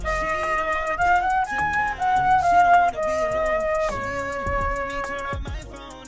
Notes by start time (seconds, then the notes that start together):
0.03 D#5
0.97 F5
1.20 F#5
1.46 G#5
1.98 F#5
2.41 F5
2.94 D#5
3.90 C#5